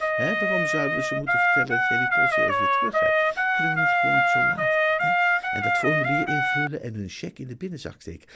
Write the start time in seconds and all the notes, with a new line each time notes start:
0.00 D#5
1.26 F5
1.69 F#5
2.10 F5
2.31 D#5
2.49 C#5
2.93 D#5
3.36 F#5
3.76 F5
4.57 D#5
4.99 F5
5.43 F#5
5.62 F5
5.83 D#5
6.04 F5
6.26 F#5